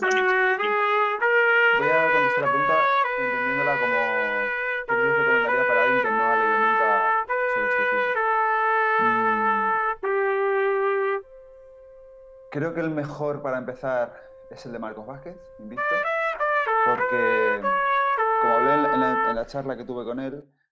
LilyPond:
\new Staff \with { instrumentName = "trumpet" } { \time 4/4 \tempo 4 = 99 fis'4 gis'4 ais'4 b'4 | cis''4 b'2. | ais'4 b'4 a'2 | b'4. a'2~ a'8~ |
a'8 g'2 c''4.~ | c''1~ | c''2 d''8 e''8 d''8 a'8 | b'4 cis''4 a'2 | }